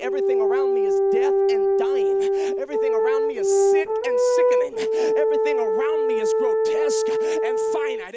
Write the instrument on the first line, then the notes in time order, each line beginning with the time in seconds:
horn
0.00 G4
2.69 A4
3.35 G4
3.86 A4
4.01 B4
4.72 A4